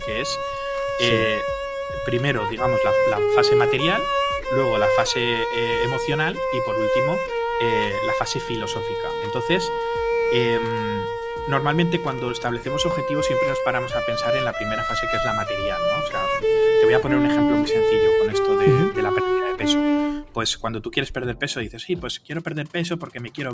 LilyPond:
\new Staff \with { instrumentName = "violin" } { \time 4/4 \tempo 4 = 95 cis''2.~ cis''8. ais'16 | c''4 gis'4 cis''4 c''4 | ais'2 c''4. ais'8~ | ais'8 c''8 ais'2.~ |
ais'1 | c''2 d''4 e''4~ | e''8 d''4 cis''8 a'4 d'4 | a'4 g'4 fis'4 d'4 | }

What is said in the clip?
Que es. Primero, digamos, la, fase material, luego la fase emocional y por último la fase filosófica. Entonces, em, normalmente cuando establecemos objetivos siempre nos paramos a pensar en la primera fase que es la material, ¿no? O sea, te voy a poner un ejemplo muy sencillo con esto de, la pérdida de peso. Pues cuando tú quieres perder peso dices, sí, pues quiero perder peso porque me quiero